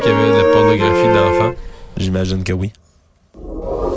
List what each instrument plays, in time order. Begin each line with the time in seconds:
0.00 bassoon A#3, clarinet C#4, flute A#4, violin C#5
0.40 clarinet D#4
0.76 bassoon F3, clarinet F4, flute A4, violin C5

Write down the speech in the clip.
qu'il y avait de la pornographie d'enfants. J'imagine que oui.